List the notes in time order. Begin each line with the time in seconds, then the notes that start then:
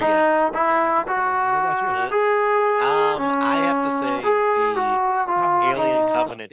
0.00 D#4
0.54 E4
1.07 F#4
2.11 G#4
3.17 C#4
4.23 G#4
4.75 F#4
5.27 F4
5.76 D#4